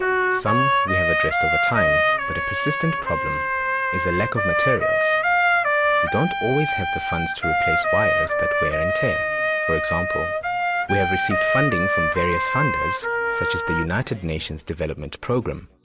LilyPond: \new Staff \with { instrumentName = "trumpet" } { \time 4/4 \tempo 4 = 138 fis'4 cis''4 dis''4 f''4 | dis''4 cis''2 c''4~ | c''2 d''4 dis''4 | f''4 d''4 g''2~ |
g''4 f''4 dis''4 d''4 | dis''1 | f''4 g''4 dis''4 d''4 | c''2 ais'2 | }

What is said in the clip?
Some we have addressed over time, but a persistent problem is a lack of materials. We don't always have the funds to replace wires that wear and tear. For example, we have received funding from various funders, such as the United Nations Development Programme.